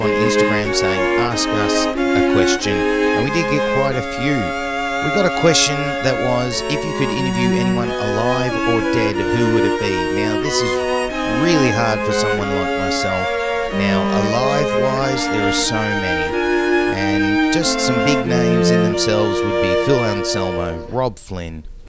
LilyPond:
<<
  \new Staff \with { instrumentName = "violin" } { \time 4/4 \tempo 4 = 92 c''4 cis''4 dis''4 f''8 fis''8 | gis''2 f''2~ | f''2 ais''2 | gis''2 ais''2 |
b''16 c'''16 ais''8 gis''4. fis''8 f''4~ | f''4 dis''2 f''4 | g''4 gis''4 g''4 f''4 | dis''4 d''2. | }
  \new Staff \with { instrumentName = "violin" } { \time 4/4 gis'4 fis'8 f'8 dis'4 cis'4 | gis'4 c''4 cis''2~ | cis''1 | dis''4 cis''8 b'8 ais'4.~ ais'16 dis''16~ |
dis''2 c''4 cis''4~ | cis''2 c''4 ais'4~ | ais'2. c''4 | a'4 ais'2. | }
  \new Staff \with { instrumentName = "viola" } { \time 4/4 dis'4 cis'4 gis'4 f'4 | dis'4 gis'2.~ | gis'2 fis'2~ | fis'4 e'4 f'4 fis'4~ |
fis'4 dis'4 gis'2 | ais'2 gis'4 d'4 | dis'4 f'4 dis'4 c'4 | f'1 | }
  \new Staff \with { instrumentName = "cello" } { \time 4/4 gis4 ais4 c'4 cis'4 | c'4 gis4 cis'2~ | cis'2 a8 gis8 fis4 | b4 cis'4 d'4 dis'4 |
b4 c'4 gis4 cis'4 | ais4 g4 gis4 ais4 | dis'4 d'4 dis'4 a4 | f4 ais2. | }
>>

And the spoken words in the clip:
on Instagram saying, Ask us a question, and we did get quite a few. We got a question that was if you could interview anyone alive or dead, who would it be? Now, this is really hard for someone like myself. Now, alive wise, there are so many. And just some big names in themselves would be Phil Anselmo, Robb Flynn,